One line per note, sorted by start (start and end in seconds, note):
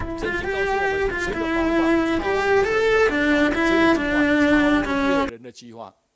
0.00 0.22 E4
0.24 0.44 F4
0.44 1.10 G4
1.10 1.32 F4
1.33 2.21 E4
2.21 2.64 G4
2.64 3.08 A4
3.09 3.53 D4
3.54 3.96 E4
3.96 4.84 D4
4.84 5.29 C#4